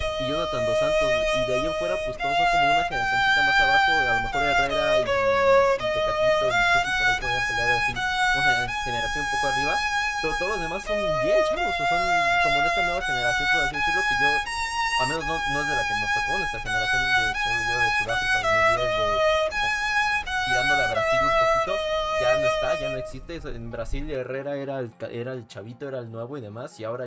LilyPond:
\new Staff \with { instrumentName = "violin" } { \time 4/4 \tempo 4 = 83 dis''2. f''4 | g''2 f''8 dis''8 cis''4 | dis''4 f''8 fis''8 gis''4 fis''4 | gis''2. dis''4 |
f''2 fis''4 gis''4 | ais''4 gis''2 fis''4 | gis''4 fis''8 e''8 dis''4 gis''4 | fis''4 e''4 dis''2 | }